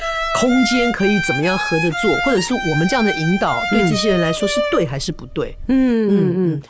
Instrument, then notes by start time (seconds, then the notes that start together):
violin
0.00 E5
0.47 F5
0.98 G5
1.42 G#5
1.91 F5
2.36 A#5
2.50 G5
3.46 F5
3.91 D#5
4.39 D5